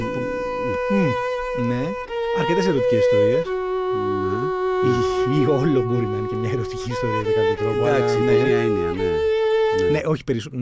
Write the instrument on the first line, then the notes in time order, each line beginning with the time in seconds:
violin
0.00 B4
2.08 A#4
2.76 B4
3.44 F#4
6.89 B4
7.24 A4
7.57 G#4
8.97 A4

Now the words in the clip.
βαθμό, που- Μμ, ναι. Αρκετές ερωτικές ιστορίες. Ναι. Ή, ή όλο μπορεί να είναι και μια ερωτική ιστορία κατά κάποιο τρόπο. Εντάξει, αλλά, ναι. υπό μία έννοια, ναι. Ναι. ναι, όχι περισσότερο.